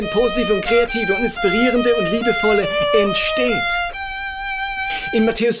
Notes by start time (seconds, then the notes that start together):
0.02 D#5
0.65 F5
0.88 G5
1.35 F5
1.75 D#5
2.21 F5
2.62 D5
3.06 D#5
3.48 F5
3.93 G5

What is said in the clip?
und Positive und Kreative und Inspirierende und Liebevolle entsteht. In Matthäus